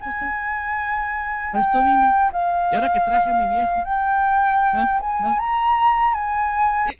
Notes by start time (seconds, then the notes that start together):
0.00 G#5
1.54 G5
2.32 F5
3.84 G5
5.00 G#5
5.39 A#5
6.14 G#5